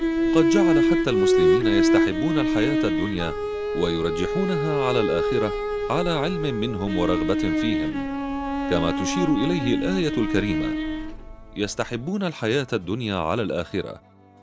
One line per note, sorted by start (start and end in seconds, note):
0.00 1.05 E4
1.08 1.61 F#4
1.61 2.10 E4
2.10 3.15 D#4
3.18 6.87 G#4
6.87 7.92 D#4
7.92 10.02 C#4
10.03 11.09 D#4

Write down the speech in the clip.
قد جعل حتى المسلمين يستحبون الحياة الدنيا ويرجحونها على الآخرة على علم منهم ورغبة فيهم كما تشير إليه الآية الكريمة يستحبون الحياة الدنيا على الآخرة.